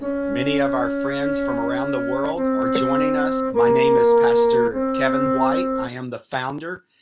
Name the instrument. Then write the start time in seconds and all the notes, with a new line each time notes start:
bassoon
0.00 C#4
2.35 C4
3.53 A#3
4.71 C4